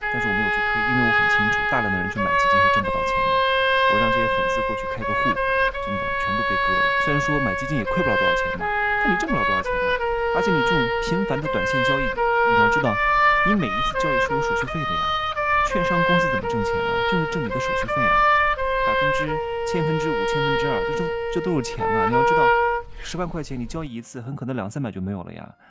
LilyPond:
\new Staff \with { instrumentName = "oboe" } { \time 4/4 \tempo 4 = 84 gis'2. cis''4 | c''2. cis''8 c''8 | cis''2. c''4 | gis'4 cis''8 b'8 ais'2 |
c''4 ais'4 d''4 dis''8 c''8 | ais'8 dis''4 d''8 c''4 ais'4~ | ais'8 c''8 d''4 c''4 ais'4~ | ais'2~ ais'8 a'8 ais'4 | }